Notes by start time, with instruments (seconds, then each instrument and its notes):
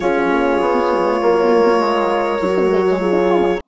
0.00 bassoon C#4, horn F4 G#4, violin C#5
0.60 bassoon B3
1.21 bassoon A#3, horn A#4
1.79 bassoon G#3
2.40 bassoon F#3, horn F#4
2.99 horn F4 G#4